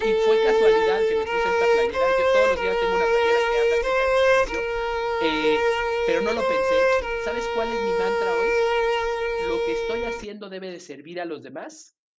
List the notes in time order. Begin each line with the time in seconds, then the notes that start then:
0.00 A4
1.25 A#4
1.93 C5
2.55 A#4
3.82 C5
4.47 A#4
6.38 C5
7.01 A#4